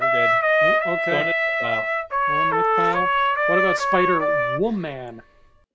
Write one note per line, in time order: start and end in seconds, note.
0.00 0.42 E5
0.42 0.80 D#5
0.80 2.07 E5
2.10 2.51 C#5
2.51 2.93 A4
2.93 3.36 C#5
3.36 3.78 D5
3.79 4.20 C#5
4.20 4.62 D5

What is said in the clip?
We're good. Ooh, Going Okay, in the file. on the Nick pile. What about Spider Woman?